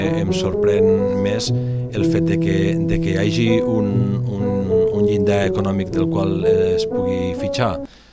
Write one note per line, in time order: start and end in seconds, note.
0.00 0.24 E3
0.27 0.52 F#3
0.52 0.74 G#3
0.74 0.97 A3
0.97 1.46 B3
1.46 1.95 B2
1.98 3.45 E3
3.46 3.91 B3
3.91 4.40 B2
4.40 4.64 B3
4.69 4.91 A3
4.91 5.40 G#3
5.42 5.91 F#3
5.92 6.40 E3
6.40 6.90 A3
6.90 7.36 B3
7.36 7.86 C#4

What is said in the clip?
em sorprèn més el fet de que, de que hi hagi un, un, un llindar econòmic del qual es pugui fitxar,